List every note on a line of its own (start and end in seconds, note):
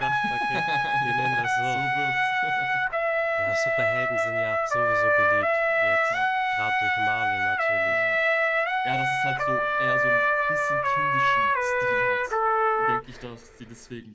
0.00 1.44 G#5
1.44 2.88 F#5
2.91 4.70 E5
4.70 5.42 D5
5.42 6.14 E5
6.14 7.58 F#5
7.58 8.65 E5
8.65 9.38 F#5
9.38 10.83 D5
10.83 11.55 C#5
11.55 12.27 B4
12.31 13.03 A4